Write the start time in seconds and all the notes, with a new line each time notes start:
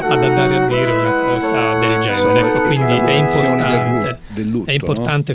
0.00 A3 D#4 F#4 F#5
0.34 F#3
0.68 G#3 E4 B4 E5
1.05 F#5
1.40 A3 C#5
2.05 B3 D#4 B4
2.41 A4
2.74 E3 B3 G#4
2.80 E5